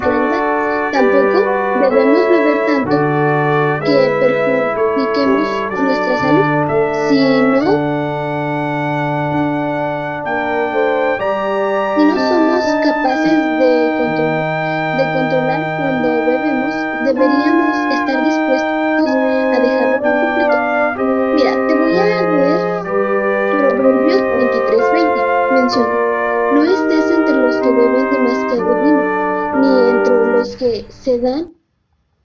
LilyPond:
<<
  \new Staff \with { instrumentName = "trumpet" } { \time 4/4 \tempo 4 = 63 d''2 e''4 d''4 | e''4 cis''4 d''4 e''4 | fis''2~ fis''8. g''4 ais''16~ | ais''8. a''4 g''2~ g''16~ |
g''2 gis''4 g''4 | gis''4 g''8 f''8 dis''2 | d''4 dis''4 f''4 d''4 | ais'4 c''4 d''4 ais'4 | }
  \new Staff \with { instrumentName = "horn" } { \time 4/4 a'4 b'4 cis''4 a'4 | b'4 a'2.~ | a'2~ a'8. ais'8 c''8 d''16~ | d''8. dis''4 ais'2~ ais'16~ |
ais'1 | c''4 d''4 c''2 | b'4 c''2 ais'4 | g'2 a'4 g'4 | }
  \new Staff \with { instrumentName = "trombone" } { \time 4/4 fis'4 g'8 fis'8 e'4 fis'4 | e'2 d'4. cis'8 | d'2.~ d'8. g'16~ | g'4~ g'16 dis'2~ dis'8.~ |
dis'2 f'4 dis'4~ | dis'4 d'4 g'4 gis'4 | g'2 f'2 | dis'2 d'2 | }
  \new Staff \with { instrumentName = "tuba" } { \time 4/4 d'4 g4 a4 d4 | gis4 a8 g8 fis8 d8 a4 | d4.~ d16 d'4 ais8 a8 g16~ | g8. c'8 d'8 dis'4 dis4~ dis16~ |
dis8. dis'4~ dis'16 d'4 dis'4 | c'4 b4 c'4 f4 | g4 c'8 ais8 a4 ais4 | dis'4 c'4 fis4 g4 | }
>>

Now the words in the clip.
claridad. Tampoco debemos beber tanto que perjudiquemos nuestra salud. Si no, si no somos capaces de controlar, de controlar cuando bebemos, deberíamos estar dispuestos a dejarlo por completo. Mira, te voy a leer Proverbios 23:20. Menciona, no estés entre los que beben demasiado vino, ni entre los que se dan